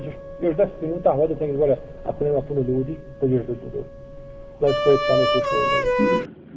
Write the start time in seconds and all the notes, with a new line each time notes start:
0.00 C#5
4.67 D5
5.45 C#5
5.83 B4